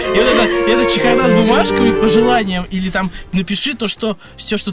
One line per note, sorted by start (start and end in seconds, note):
0.00 0.26 F#4
0.00 0.49 C5
0.00 0.48 D#5
0.07 0.49 A3
0.29 1.00 F4
0.49 0.97 A#3
0.49 1.23 A#4
0.49 0.97 C#5
0.97 1.21 D#3
0.97 1.24 F#4
0.97 1.44 C5
1.21 1.45 F3
1.21 1.35 F4
1.21 1.67 A4
1.35 1.47 D#4
1.45 1.68 G3
1.45 2.42 D4
1.45 1.94 A#4
1.67 1.92 G2
1.67 2.15 G4
1.94 2.43 D3
1.94 2.42 A4
2.20 2.43 F#4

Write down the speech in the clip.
И вот это, это чехарда с бумажками, пожеланием, или там напиши то, что все, что